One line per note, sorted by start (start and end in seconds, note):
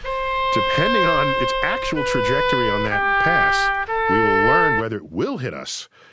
0.04 1.95 C5
1.95 2.89 B4
2.89 3.86 G4
3.87 4.83 A4